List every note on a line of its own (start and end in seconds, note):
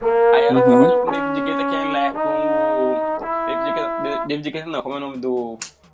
0.00 0.53 A#3
0.53 1.07 B3
1.09 2.14 C#4
2.14 3.21 D#4
3.22 4.29 E4